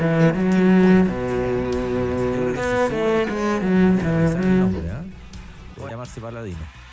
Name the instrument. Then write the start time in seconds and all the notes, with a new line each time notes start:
cello
0.00 E3
0.34 F#3
1.08 B2
2.56 B3
2.90 A3
3.29 G#3
3.61 F#3
4.03 E3
4.36 F#3